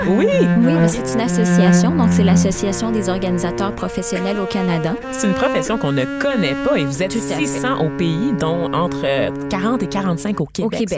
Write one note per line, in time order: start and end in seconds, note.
0.00 0.30 G3
0.31 0.62 F3
0.62 0.94 E3
0.94 1.24 C3
1.24 1.87 F3
1.87 2.51 F2
2.53 3.78 A#2
3.78 5.02 A#3
5.02 5.65 C4
5.68 6.94 C#4
6.95 10.40 C#3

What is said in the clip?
Oui. Oui, Ok. mais c'est une association, donc c'est l'association des organisateurs professionnels au Canada. C'est une profession qu'on ne connaît pas et vous êtes Tout à fait. 600 au pays, dont entre euh, 40 et 45 au Québec, au Québec.